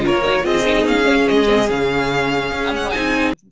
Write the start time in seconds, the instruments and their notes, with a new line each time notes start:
0.00 viola F4, violin A#4 C#5
0.06 cello A#3
0.23 viola F#4
0.41 cello C4, viola F4, violin G#4 D#5
0.65 viola D#4
0.85 cello C#4, violin F5
1.04 viola C#4
1.28 cello G#3, violin D#5
1.46 viola C4
1.67 cello C#3, viola C#4, violin F5
2.51 cello C#4
2.75 violin F#5
2.90 cello C4, viola D#4, violin G#5